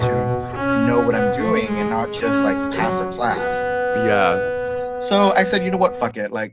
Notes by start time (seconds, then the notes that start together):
0.00 B2
0.56 C#4
1.11 B3
1.39 A3
1.67 G#3
2.20 C#4
2.79 F#3
3.35 B3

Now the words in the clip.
to know what i'm doing and not just like pass a class yeah. so i said you know what fuck it like